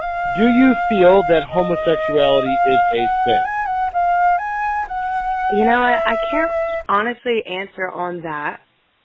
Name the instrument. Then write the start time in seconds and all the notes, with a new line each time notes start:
flute
0.00 F5
1.49 D#5
2.45 F5
2.96 F#5
3.44 G#5
3.65 F#5
3.92 F5
4.37 G#5
4.87 F#5
5.85 E5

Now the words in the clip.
do you feel that homosexuality is a sin? You know, I, I can't honestly answer on that